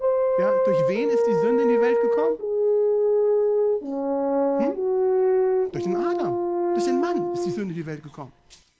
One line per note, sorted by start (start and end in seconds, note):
0.00 0.95 C5
0.95 2.38 A#4
2.39 3.81 G#4
3.81 4.74 C#4
4.74 5.69 F#4
5.72 7.63 F4